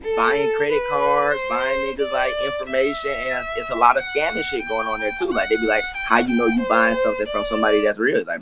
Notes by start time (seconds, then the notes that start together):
0.03 A4
0.68 B4
1.29 C5
1.98 D5
2.66 E5
3.97 F#5
4.59 G5
5.30 F#5
5.93 G5
6.10 F#5
6.27 G5
6.57 C5
7.25 D5